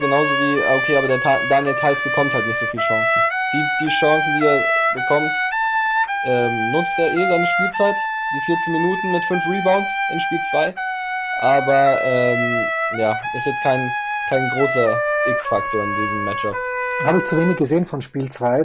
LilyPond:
\new Staff \with { instrumentName = "trumpet" } { \time 4/4 \tempo 4 = 109 cis''4 d''4 cis''4 d''4~ | d''4 e''4 fis''4 g''4 | e''4 fis''4 a''4 g''4~ | g''4 f''4 a''2~ |
a''4 g''2~ g''8 fis''8~ | fis''4. e''2 fis''8 | gis''2 fis''8 e''8 d''4 | cis''2 b'2 | }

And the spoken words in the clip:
Genauso wie, ah, okay, aber der Ta Daniel Theiss bekommt halt nicht so viele Chancen. Die, die Chancen, die er bekommt, ähm, nutzt er eh seine Spielzeit. Die 14 Minuten mit 5 Rebounds in Spiel 2. Aber ähm, ja, ist jetzt kein, kein großer X-Faktor in diesem Matchup. Habe ich zu wenig gesehen von Spiel 2,